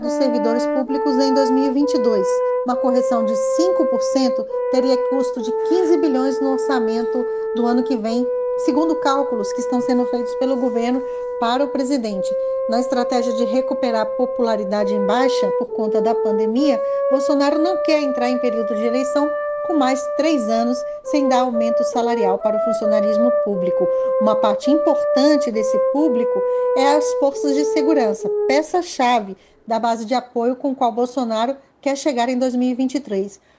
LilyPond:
\new Staff \with { instrumentName = "horn" } { \time 4/4 \tempo 4 = 67 d'4 a'4 b'4 c''4~ | c''4 b'4 a'2~ | a'4 b'2.~ | b'4. c''2~ c''8~ |
c''8 b'4 a'4 cis''4 d''8~ | d''2.~ d''8 c''8 | d''8 ais'8 e''8 d''8. c''4~ c''16 d''8~ | d''8 c''8 b'4. a'4 gis'8 | }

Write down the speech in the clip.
dos servidores públicos em 2022. Uma correção de 5% teria custo de 15 bilhões no orçamento do ano que vem, segundo cálculos que estão sendo feitos pelo governo para o presidente. Na estratégia de recuperar popularidade em baixa por conta da pandemia, Bolsonaro não quer entrar em período de eleição com mais três anos sem dar aumento salarial para o funcionarismo público. Uma parte importante desse público é as forças de segurança, peça-chave da base de apoio com qual Bolsonaro quer chegar em 2023.